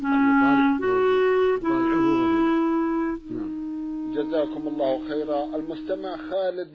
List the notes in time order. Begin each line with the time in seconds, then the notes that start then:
0.00 C#4
0.79 F#4
1.61 E4
3.18 D#4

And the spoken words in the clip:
بل يطالع وهو في المسجد. يطالعه وهو في المسجد. نعم. جزاكم الله خيرا. المستمع خالد